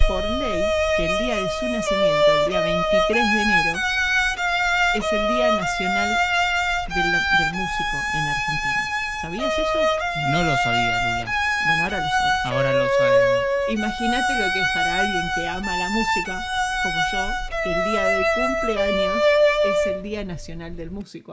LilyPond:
\new Staff \with { instrumentName = "violin" } { \time 4/4 \tempo 4 = 96 dis''2. d''4 | dis''4 gis''4 fis''4 f''4 | dis''4 f''2 g''4 | gis''2. dis''4 |
f''2 gis''4 fis''4 | cis''2 fis''2~ | fis''4 a''4 fis''2 | e''2 d''2 | }